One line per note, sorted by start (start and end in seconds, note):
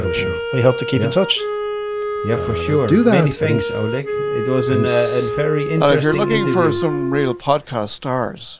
0.00 1.35 A#4
1.35 3.36 G#4
3.36 4.03 A#4
4.03 6.05 G#4
6.05 7.40 F4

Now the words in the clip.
on the show. we hope to keep in touch. Yeah, for Uh, sure. do that. Many thanks, Oleg. It was an, uh, s- a very And interesting if you're looking for some real podcast stars,